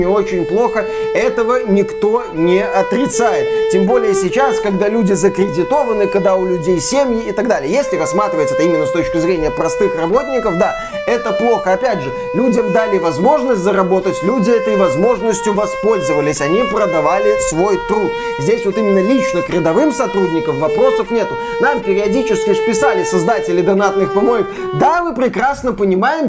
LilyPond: \new Staff \with { instrumentName = "violin" } { \time 4/4 \tempo 4 = 77 a'2. b'4 | a'4 g'8 a'8 b'2~ | b'2 c''2 | b'4 e''4 d''4 b'4~ |
b'2 c''4. ais'8 | c''4 cis''8 c''4 ais'4. | c''4 ais'4. a'8 ais'4 | a'2~ a'8 g'4 fis'8 | }